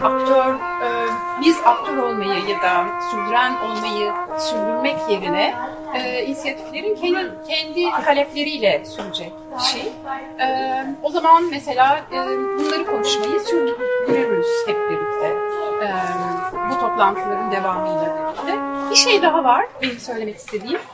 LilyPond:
\new Staff \with { instrumentName = "trombone" } { \time 4/4 \tempo 4 = 98 c'4 f'2 g'4 | f'2. dis'4~ | dis'8 d'8 dis'2.~ | dis'1~ |
dis'2.~ dis'8. f'16 | g'4 gis'4 ais'8 b'8 ais'4 | gis'2 fis'4 f'4 | fis'4 dis'4 cis'2 | }